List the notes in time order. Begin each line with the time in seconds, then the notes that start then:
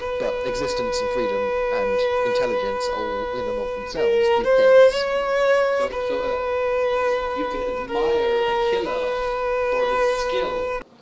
0.00 B4
3.95 A#4
4.44 C5
4.91 C#5
5.91 B4
7.87 A#4
8.84 B4